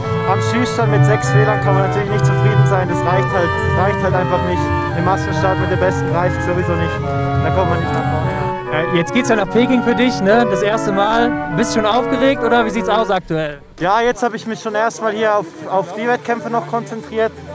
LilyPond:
<<
  \new Staff \with { instrumentName = "flute" } { \time 4/4 \tempo 4 = 146 e''2 fis''4 g''4 | fis''4 g''2 a''4 | ais''2 a''2 | g''2. gis''4~ |
gis''4 f''2 fis''4 | a''4 gis''2 fis''4~ | fis''4 d''4 e''4 fis''4 | e''2 d''4 cis''4 | }
  \new Staff \with { instrumentName = "oboe" } { \time 4/4 cis''2 d''2~ | d''8 c''8 b'2 d''4~ | d''2 dis''4 d''4 | ais'2. gis'4 |
c''4 cis''2.~ | cis''4 d''4 cis''8 b'8 ais'4~ | ais'4 b'4 a'8 g'8 fis'4 | b'4 cis''4 fis'8 gis'8 ais'4 | }
  \new Staff \with { instrumentName = "clarinet" } { \time 4/4 a'2. b'4 | a'4 g'2 fis'4 | g'2. f'4 | dis'2 cis'4 dis'4 |
gis'2. cis'4 | fis'2 f'4 cis'4~ | cis'4 fis'4 e'4 d'4~ | d'4 cis'4 d'8 e'8 fis'4 | }
  \new Staff \with { instrumentName = "bassoon" } { \time 4/4 a2 d'4 cis'4 | d'8 dis'8 e'2 d'8 c'8 | b8 a8 g4 c'4 d'4 | dis'2 ais4 c'4 |
gis4 cis'4. b8 a8 gis8 | fis4 b4 cis'4 fis4~ | fis4 b4 cis'4 d'4 | gis4 ais4 b4 fis4 | }
>>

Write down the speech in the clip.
am Schießstand mit sechs Fehlern kann man natürlich nicht zufrieden sein. Das reicht halt, reicht halt einfach nicht. Im Massenstart mit den besten 30 sowieso nicht. Da kommt man nicht nach vorne. Ja. ja jetzt es ja nach Peking für dich, ne? Das erste Mal. Bist du schon aufgeregt oder wie sieht es aus aktuell? Ja, jetzt habe ich mich schon erstmal hier auf, auf die Wettkämpfe noch konzentriert.